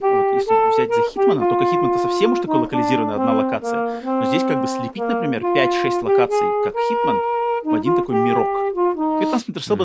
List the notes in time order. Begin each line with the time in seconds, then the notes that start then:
0.00 G4
0.46 A4
0.87 A#4
1.15 G4
1.36 F4
2.45 D#4
2.70 D4
3.14 C4
3.59 A#3
4.02 C4
4.94 A#3
5.39 F4
6.04 G4
6.26 G#4
6.73 A#4
7.62 D#4
7.82 F4
8.08 G4
8.72 F4
8.95 D#4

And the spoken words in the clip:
Вот если взять за Хитмана, только Hitman-то совсем уж такой локализированный, одна локация. Но здесь как бы слепить, например, 5-6 локаций, как Hitman, в один такой мирок. И там Splinter Cell бы Мгм.